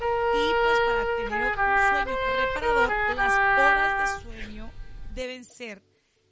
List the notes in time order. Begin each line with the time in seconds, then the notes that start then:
0.00 A#4
1.30 G#4
1.56 G4
2.06 C5
2.61 A#4
2.88 G#4
3.17 G4